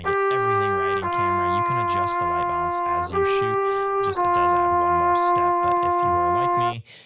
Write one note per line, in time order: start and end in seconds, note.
0.05 1.03 G4
1.03 3.09 F4
3.12 4.15 G4
4.15 6.73 F4